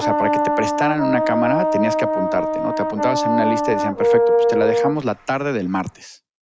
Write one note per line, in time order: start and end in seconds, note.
0.00 0.96 D4
0.96 2.95 D#4
2.95 3.95 D4
3.95 4.95 A#3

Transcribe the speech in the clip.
sea, para que te prestaran una cámara, tenías que apuntarte, ¿no? Te apuntabas en una lista y decían, perfecto, pues te la dejamos la tarde del martes.